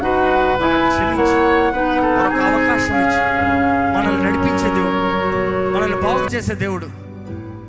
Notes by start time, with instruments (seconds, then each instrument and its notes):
0.00 bassoon D#4, clarinet F#4, oboe B4, flute F#5
0.59 bassoon E4, clarinet E4, flute G#5
1.16 bassoon A#3, oboe C#5, flute F#5
1.72 bassoon B3, clarinet D#4, oboe B4
2.01 oboe A4
2.29 bassoon C4, oboe G#4, flute G#5
2.88 clarinet C#4, bassoon C#4, flute F5
3.46 bassoon C#3
4.02 bassoon F#3, oboe A#4, flute C#5
5.16 clarinet F#4
6.01 bassoon G#3, oboe B4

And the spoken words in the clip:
మనల్ని క్షమించి మరొక అవకాశం ఇచ్చి మనల్ని నడిపించే దేవుడు మనల్ని బాగు చేసే దేవుడు.